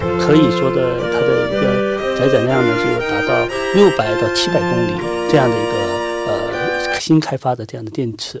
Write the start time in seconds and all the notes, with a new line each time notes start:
0.00 F3 F4 A4 C5
0.98 A#3 A#4 D5
1.48 G3 G4 B4
1.97 C4 C5 D#5
2.48 D4 F4 A#4 F5
2.98 D#4 G5
3.25 F4
3.48 E4 G4 C5 A#5
4.00 F4 A5
4.48 F3
5.00 A#3 D5 A#5
6.52 B3 G5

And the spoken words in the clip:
可以说的，它的一个载载量呢，就达到六百到七百公里这样的一个呃新开发的这样的电池。